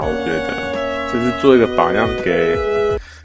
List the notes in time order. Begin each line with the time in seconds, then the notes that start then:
0.00 A#3 C#4 C#5 F#5
0.75 E5
1.49 B3 F#4 B4 D#5
2.25 A#3 G#4 E5
2.63 G#3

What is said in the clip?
我觉得就是做一个榜样给，